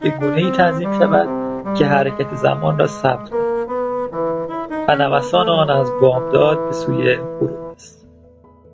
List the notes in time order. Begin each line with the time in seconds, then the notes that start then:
0.00 D#4
0.19 D4
0.40 C4
0.82 G3
1.22 C3
1.64 G3
2.06 G#3
3.30 A#3
3.66 B3
4.11 E3
4.47 E4
4.69 D#4
4.90 C#4
5.09 B3
5.31 A3
5.51 F#3
5.69 B3
6.11 E3